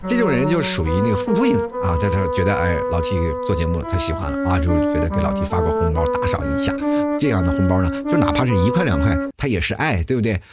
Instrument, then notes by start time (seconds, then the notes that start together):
bassoon
0.02 F#3
0.84 B3
1.25 A#3
1.71 B3
3.81 E4
4.22 C#4
4.66 D4
5.09 G3
5.49 A3
5.93 B3
6.38 C#4
6.79 D4
7.21 C#4
8.03 D4
8.47 B3
8.86 C#4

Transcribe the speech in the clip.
这种人就属于那个付出型啊，他他觉得哎，老 T 做节目了，他喜欢了啊，就觉得给老 T 发个红包打赏一下，这样的红包呢，就哪怕是一块两块，他也是爱，对不对？